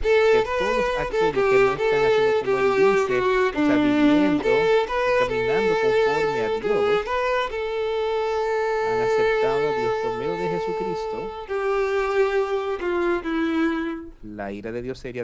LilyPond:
\new Staff \with { instrumentName = "violin" } { \time 4/4 \tempo 4 = 136 a'4 b'4. a'8 g'4 | a'4. g'4. fis'4 | d'2 a'4 b'4 | a'2. gis'4 |
b'4 a'2.~ | a'1~ | a'2 g'2~ | g'4 f'4 e'2 | }